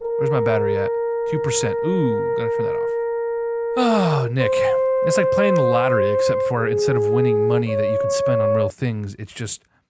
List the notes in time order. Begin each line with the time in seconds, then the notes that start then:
0.00 A#4
4.36 C5
6.56 G#4
7.65 C#5